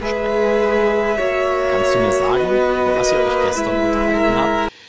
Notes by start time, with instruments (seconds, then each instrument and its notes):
0.00 cello G#3, viola G#4, violin B4 E5
1.17 cello A#3, viola F#4, violin C#5
2.33 cello B3, violin B4 D#5
2.98 cello A#3
3.54 cello G#3, viola E4, violin E5
4.13 violin A#4